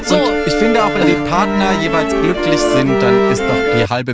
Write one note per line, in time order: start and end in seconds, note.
0.00 0.78 D4
0.00 1.82 D4
0.00 1.31 A4
0.00 1.32 F5
0.79 1.30 D3
1.31 1.83 G3
1.31 1.83 A#4
1.31 2.34 E5
1.82 2.34 A3
1.82 2.34 C#4
1.82 2.10 A4
2.10 2.36 G4
2.34 2.59 A#3
2.34 2.86 D4
2.34 2.86 F4
2.34 2.85 D5
2.59 2.85 A3
2.85 3.36 G3
2.85 3.37 G4
2.85 3.36 A#4
2.85 3.37 E5
3.36 3.65 A3
3.36 3.63 C4
3.36 3.86 A4
3.36 3.86 F5
3.65 3.86 B3
3.65 3.86 D4